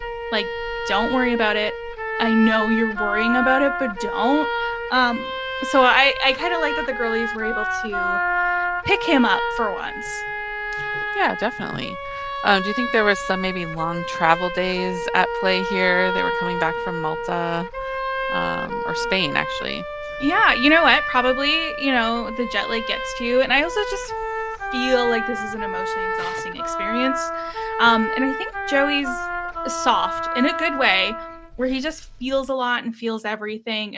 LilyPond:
\new Staff \with { instrumentName = "oboe" } { \time 4/4 \tempo 4 = 61 ais'2 a'4 f'4 | ais'4 c''4. ais'8 gis'8 fis'8 | f'4 ais'4 gis'2 | cis''2 c''4 ais'4~ |
ais'2 c''4 ais'8 c''8 | d''2~ d''8 c''4. | b'8 a'8 g'4 a'4 e'4 | a'4 g'8 f'8 e'2 | }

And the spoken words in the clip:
Like don't worry about it. I know you're worrying about it but don't. Um so i i kind of like that the girlies were able to pick him up for once. Yeah definitely um, do you think there was some maybe long travel days at play here? They were coming back from Malta um, or Spain, actually. Yeah, you know what? Probably, you know, the jet lag gets to you. And I also just feel like this is an emotionally exhausting experience. Um, and I think Joey's soft in a good way, where he just feels a lot and feels everything.